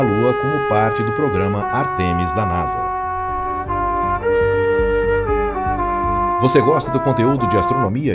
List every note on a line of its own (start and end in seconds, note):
0.00 1.58 G#4
1.60 3.67 F#4
3.67 4.20 F4
4.22 5.26 A#4
5.26 5.52 G#4
5.54 5.78 F#4
5.78 6.83 F4
6.84 7.37 E4
7.38 7.89 F4